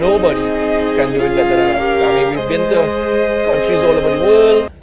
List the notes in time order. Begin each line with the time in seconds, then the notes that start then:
0.00 C4 D#4 G#4 D#5
1.17 C#4 F4 F5
1.77 G4 A#4
2.34 G#3 G#4 C5 D#5
3.51 C4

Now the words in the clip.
nobody can do it better than us. I mean, we've been to countries all over the world,